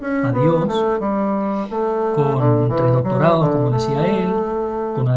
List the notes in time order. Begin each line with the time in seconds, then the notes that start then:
0.00 C#4
0.32 B3
0.67 A3
0.99 G3
1.70 A3
2.37 D3
2.68 E3
3.03 F#3
3.39 D3
3.70 A3